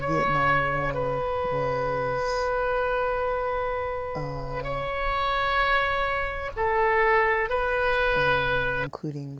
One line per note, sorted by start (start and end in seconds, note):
0.00 0.93 C#5
0.93 4.63 B4
4.63 6.50 C#5
6.56 7.49 A4
7.49 8.87 B4